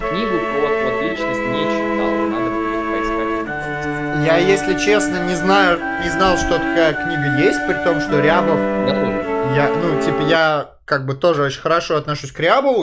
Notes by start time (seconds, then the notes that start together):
0.00 A3 A4 C#5 E5
1.16 G#3 E4 B4
2.30 A3 A4 C#5
3.44 D3 D4 F#5
4.63 D4
5.76 C#4 E4 G5
6.92 D4 F#5
8.06 G3 B4 E5
9.22 A3 C#4 A4
9.83 G4